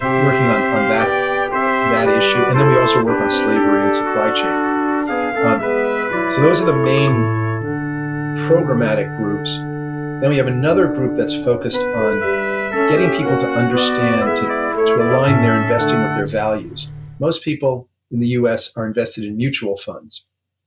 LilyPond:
<<
  \new Staff \with { instrumentName = "trumpet" } { \time 4/4 \tempo 4 = 118 e''4. f''8 g''4 e''4 | d''4 c''4 b'4 a'4~ | a'2 f''4 e''4 | d''4 cis''2 fis''4~ |
fis''1~ | fis''1 | e''2 fis''4 d''4 | e''8 d''8 cis''8 d''8 e''4 fis''4 | }
  \new Staff \with { instrumentName = "trumpet" } { \time 4/4 c''2 d''4 c''4 | b'4 a'4 g'2 | fis'2 gis'8 a'8 b'4~ | b'4 a'2.~ |
a'1~ | a'2. b'4~ | b'4 a'8 g'8 fis'2 | e'2 a'2 | }
  \new Staff \with { instrumentName = "saxophone" } { \time 4/4 g'1~ | g'8 fis'8 e'4 d'2~ | d'2~ d'8 cis'8 b4 | e'2. d'4~ |
d'1~ | d'1~ | d'4 cis'2 b4~ | b4 a8 b8 cis'4 a4 | }
  \new Staff \with { instrumentName = "tuba" } { \time 4/4 c4 c'4 b4 c'4 | g4 a4 b8 c'8 d'4~ | d'2 b8 a8 gis4 | fis8 gis8 a4 a,4 d4~ |
d1~ | d4 d'4. cis'8 b8 a8 | g4 a4 ais4 b4 | gis4 a4 a,4 d4 | }
>>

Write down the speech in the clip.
working on, on that that issue. And then we also work on slavery and supply chain. Um, so those are the main programmatic groups. Then we have another group that's focused on getting people to understand, to, to align their investing with their values. Most people in the US are invested in mutual funds,